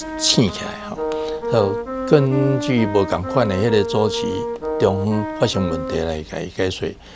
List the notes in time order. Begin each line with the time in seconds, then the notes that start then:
0.00 D#4
0.46 G#3
0.95 D#3
1.40 A#3
1.84 C4
2.29 D4
2.75 D#4
3.22 C4
3.65 A#3
4.60 D#3
5.09 D#4
5.52 C4